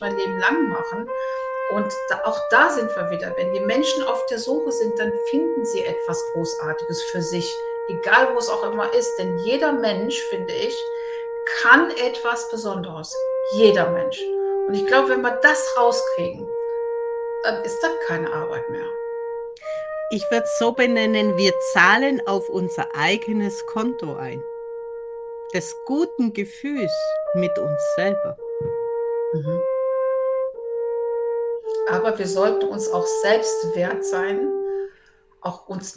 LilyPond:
\new Staff \with { instrumentName = "horn" } { \time 4/4 \tempo 4 = 55 ais'4 c''4 d''4 c''4 | ais'1~ | ais'1 | c''4 g'4 c''4 ais'4~ |
ais'2 dis''8 d''8 c''4 | ais'1~ | ais'8 dis''8 d''4 ais'4 c''4 | ais'4 a'8 g'8 a'4 g'4 | }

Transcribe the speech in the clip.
mein Leben lang machen. Und da, auch da sind wir wieder. Wenn die Menschen auf der Suche sind, dann finden sie etwas Großartiges für sich, egal wo es auch immer ist. Denn jeder Mensch, finde ich, kann etwas Besonderes. Jeder Mensch. Und ich glaube, wenn wir das rauskriegen, dann ist das keine Arbeit mehr. Ich würde es so benennen, wir zahlen auf unser eigenes Konto ein. Des guten Gefühls mit uns selber. Mhm. Aber wir sollten uns auch selbst wert sein, auch uns